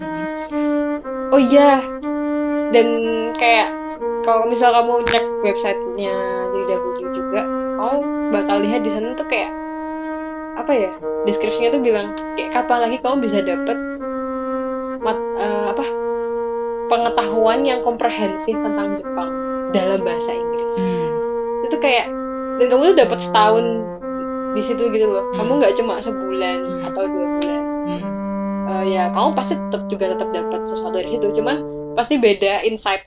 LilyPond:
\new Staff \with { instrumentName = "bassoon" } { \time 4/4 \tempo 4 = 60 dis'8 d'8 c'4 d'4 dis'4 | ais2 b4 c'4 | d'4 dis'2 dis4 | dis'4 cis'4 c'4 ais4~ |
ais4 dis4 dis'8 d'8 c'4 | ais2 c'4 f4 | c'4 b4 c'4 d'4 | g2 a4 d4 | }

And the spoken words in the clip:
Mhm. Oh iya. Dan kayak kalau misal kamu cek websitenya JW juga, kamu bakal lihat di sana tuh kayak apa ya? Deskripsinya tuh bilang kayak kapan lagi kamu bisa dapet mat eh, apa? Pengetahuan yang komprehensif tentang Jepang dalam bahasa Inggris. Hmm. Itu kayak dan kamu tuh dapat setahun di situ gitu loh. Kamu Hmm. nggak cuma sebulan Hmm. atau dua bulan Hmm. eh, ya kamu pasti tetap juga tetap dapat sesuatu dari situ cuman pasti beda insight